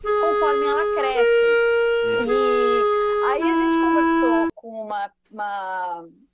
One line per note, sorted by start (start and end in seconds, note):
0.03 1.14 G#4
1.14 2.26 A#4
2.26 3.39 G#4
3.39 4.50 E4